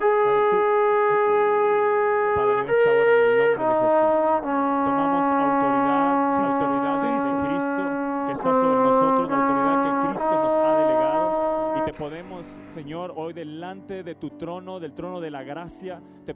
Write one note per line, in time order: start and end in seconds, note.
0.00 2.65 G#4
2.68 3.56 A#4
3.57 4.42 D#4
4.42 8.39 C#4
8.42 9.27 C4
9.27 10.15 C#4
10.16 11.92 D#4